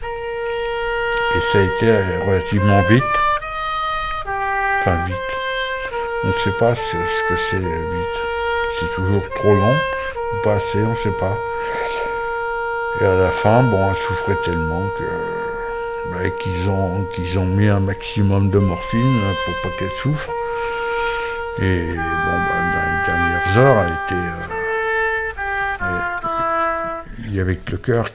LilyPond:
\new Staff \with { instrumentName = "oboe" } { \time 4/4 \tempo 4 = 71 ais'2. c''8 d''8 | dis''4 g'4 c''4 ais'4 | a'4 ais'2 c''4 | ais'1~ |
ais'1~ | ais'2 c''2 | ais'2 g'2~ | g'4 a'4 g'8 f'8 e'4 | }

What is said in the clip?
Et ça a été relativement vite. Enfin, vite. On ne sait pas ce que c'est vite. C'est toujours trop long ou pas assez, on ne sait pas. Et à la fin, bon, elle souffrait tellement que bah, qu'ils ont, ont mis un maximum de morphine hein, pour pas qu'elle souffre. Et bon, bah, dans les dernières heures, elle était. Euh, il y avait que le cœur